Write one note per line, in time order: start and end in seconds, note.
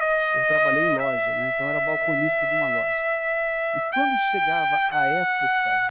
0.00 0.98 D#5
0.99 3.92 E5
3.92 4.90 G5
4.91 5.89 F#5